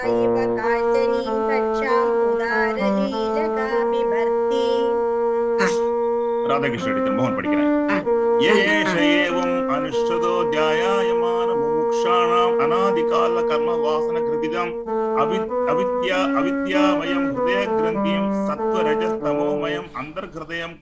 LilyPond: \new Staff \with { instrumentName = "bassoon" } { \time 4/4 \tempo 4 = 97 ais,4 ais4 a4 ais4 | a8 g8 a4 ais2~ | ais2. c'4 | d'4 ais4 dis'8 d'8 c'4 |
ais1~ | ais1 | a4 b4 cis'4 d'8 cis'8 | b8 a8 g4 a4 d4 | }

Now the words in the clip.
इव काञ्चनीं कक्षाम् उदारलीलका बिभर्ति ராதாகிருஷ்ண டீச்சர் மோகன் படிக்கிறேன் ஆ. ये ஆ, एष ஆ. एवम् अनुष्ठतो ध्यायायमान मुमुक्षाणाम् அவி அவித்யா அவித்யாமயம் ஹிருதய கிரந்தியம் சத்வரஜஸ்தமோமயம் அந்தர் ஹிருதயம்